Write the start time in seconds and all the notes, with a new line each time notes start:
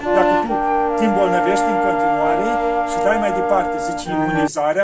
0.00 D4 F4 D5 A5
0.44 A#3 D4 A#4 G5
0.89 F5
4.05 D#3 D#4 G5
4.30 D4